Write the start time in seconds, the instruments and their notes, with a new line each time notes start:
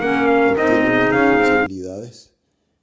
0.00 double bass A#3, clarinet C#4, horn A#4, trumpet F#5
0.26 trumpet F5
0.56 double bass C4, clarinet D#4, trumpet D#5
0.84 horn G#4
1.12 double bass C#4, trumpet F5
1.38 double bass C4